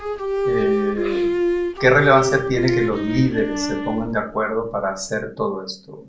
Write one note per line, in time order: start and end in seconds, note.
0.00 0.18 G#4
0.18 0.96 G4
0.96 1.74 F4
1.76 2.54 G4
2.55 2.91 F4
2.91 3.30 D#4
3.32 4.09 D4